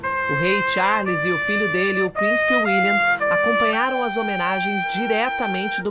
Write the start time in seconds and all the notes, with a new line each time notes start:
0.02 C5
1.05 D5
2.15 D#5
2.65 F5
3.19 D5
3.72 G5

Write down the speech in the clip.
O rei Charles e o filho dele, o príncipe William, acompanharam as homenagens diretamente do